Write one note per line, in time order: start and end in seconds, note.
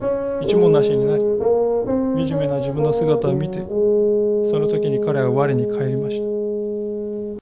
0.00 0.47 C#4
0.47 1.39 G#3
1.40 1.86 A#3
1.86 2.30 C4
2.30 2.76 C#4
2.77 3.23 A#3
3.24 3.68 F#3
3.68 7.38 G#3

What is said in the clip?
一文なしになり、惨めな自分の姿を見て、その時に彼は我に帰りました。